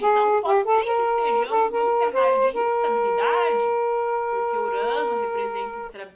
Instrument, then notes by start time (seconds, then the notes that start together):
saxophone
0.00 G#4
0.43 G4
0.64 A4
0.84 A#4
1.49 A4
1.70 A#4
2.12 C5
2.53 A#4